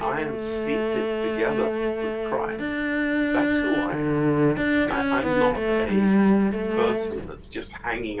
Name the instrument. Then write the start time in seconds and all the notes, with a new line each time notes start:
cello
0.00 A3
2.59 D4
3.92 D3
4.57 D4
4.91 C#4
5.22 B3
5.55 A3
5.88 G3
6.52 A3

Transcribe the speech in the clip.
I am seated together with christ that's who i am. I, i'm not a person that's just hanging